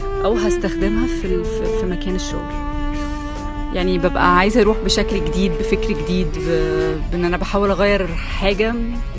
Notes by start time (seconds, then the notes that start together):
0.00 G4
0.31 F4
0.60 E4
1.27 A3
1.89 D4
3.77 C#4
4.42 A3
6.32 F#4